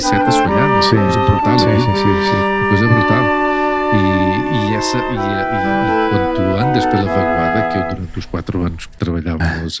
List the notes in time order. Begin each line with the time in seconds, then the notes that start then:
0.00 B3 D4 B4 G5
0.24 A3 C5
0.45 G3 G4 D5 A#5
0.92 C4 D#5 A5
1.41 D4 F#4 D5
1.65 A#5
1.90 G3 G4
2.83 D4 F#4 A5
4.70 D#4 C5
5.15 E4 B4 G5
5.60 G3 E4
5.85 A3
6.09 B3 F#5
6.34 E5
6.56 B2 D#4 F#5
6.80 A4
7.03 E3 B3 G#4 E5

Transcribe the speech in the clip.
sete assoalhadas, sim. uma coisa brutal sim, sim, sim, sim, uma coisa brutal. E, e essa e, e, quando tu andas pela vaguada, que eu durante os quatro anos que trabalhávamos